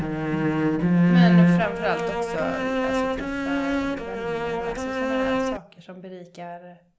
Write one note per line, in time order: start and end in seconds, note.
0.00 0.79 D#3
0.81 1.60 F3
1.60 2.39 A#3
2.39 3.18 C4
3.19 3.97 C#4
3.97 4.76 A#3
4.76 5.55 C4